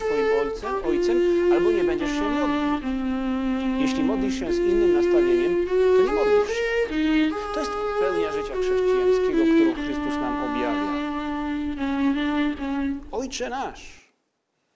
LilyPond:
\new Staff \with { instrumentName = "viola" } { \time 4/4 \tempo 4 = 148 a'4. g'8 f'2~ | f'4 d'2 c'4~ | c'2. f'4~ | f'2 fis'4 gis'4 |
ais'4 dis'4 gis'2~ | gis'4 fis'2 e'4 | d'1~ | d'4 cis'4 d'4 cis'4 | }